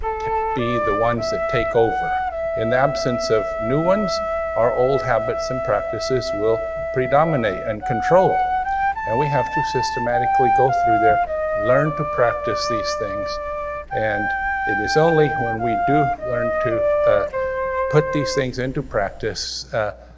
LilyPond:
\new Staff \with { instrumentName = "flute" } { \time 4/4 \tempo 4 = 104 a'4 d''4 e''4 fis''4 | e''1~ | e''1~ | e''4. fis''4. g''8 a''8~ |
a''4. g''4 f''4 dis''8~ | dis''8 d''2.~ d''8 | g''2. f''4 | dis''4 d''4 c''2 | }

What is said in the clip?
t- be the ones that take over. In the absence of new ones, our old habits and practices will predominate and control. And we have to systematically go through there, learn to practice these things. And it is only when we do learn to uh, put these things into practice uh,